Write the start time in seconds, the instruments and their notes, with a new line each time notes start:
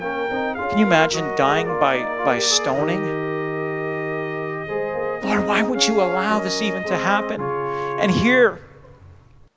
0.00 tuba A#3, trombone C#4, horn A#4, trumpet G5
0.30 tuba C4, trombone D#4
0.54 tuba C#4, trombone F4, horn G#4, trumpet F5
0.83 tuba A#3, horn A#4
1.11 tuba F#3, trombone F#4, trumpet D#5
1.41 tuba G#3
1.65 tuba A#3, trombone F4, trumpet D5
1.91 trombone D#4
2.17 trombone F4
2.32 trombone G4
2.49 trombone G#4
2.73 tuba D#3, trombone G4, trumpet D#5
4.67 tuba G#3, trombone G#4, horn C5
4.94 tuba A#3
5.19 tuba C4, trombone D#4, horn G#4
5.73 tuba C#4, trombone C#4, trumpet F5
6.27 tuba F#3, horn A#4, trumpet D#5
6.81 tuba G#3, trombone C4, horn G#4
7.37 tuba C#3, trombone F4, trumpet C#5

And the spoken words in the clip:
Can you imagine dying by, by stoning? Lord, why would you allow this even to happen? And here,